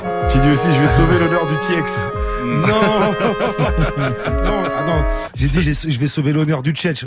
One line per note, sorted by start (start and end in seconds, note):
0.00 0.53 F3
0.00 5.26 G#4
0.00 2.12 C#5
0.00 0.54 F5
0.53 1.05 D#3
0.53 1.05 F#5
1.05 1.59 F3
1.05 2.08 G#5
1.59 2.12 F#3
2.08 4.23 G#3
2.08 4.25 C5
2.08 4.19 D#5
4.23 4.75 C#4
4.23 5.28 C#5
4.23 5.28 E5
4.76 5.28 D#4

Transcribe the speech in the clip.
Tu dis aussi, je vais sauver l'honneur du TX. Non, non, ah non. J'ai dit, je vais sauver l'honneur du Tchetch.